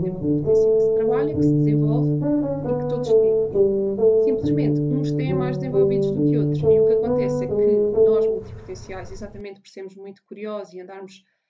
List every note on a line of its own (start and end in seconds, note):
0.00 0.21 F#3
0.21 0.43 D3
0.45 1.33 A3
1.33 2.21 D3
2.21 2.41 D4
2.41 2.64 C#4
2.64 3.06 B3
3.06 3.50 A3
3.53 3.97 G3
3.97 4.41 A3
4.42 5.27 D3
5.27 5.71 F#3
5.72 6.15 G3
6.15 6.59 D3
6.62 7.04 A3
7.04 7.49 B3
7.49 7.93 G#3
7.94 8.38 A3